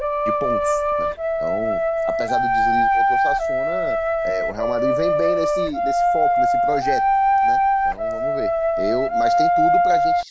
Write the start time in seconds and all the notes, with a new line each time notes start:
0.00 D5
1.17 E5
2.27 G5
3.39 E5
4.56 D5
5.72 F5
6.80 G5
7.97 E5
9.09 F5